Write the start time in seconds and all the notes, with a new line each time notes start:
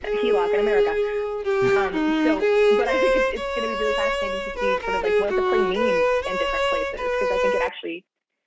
0.04 G#4
1.44 G4
1.92 D#4
2.40 G#4
2.85 C5
3.36 C#5
4.56 B4
4.81 A#4
5.03 G#4
5.30 F#4
5.74 B4
6.22 C#5
6.97 B4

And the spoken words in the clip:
HELOC in America. um, so, but I think it's it's going to be really fascinating to see sort of like what the play means in different places because I think it actually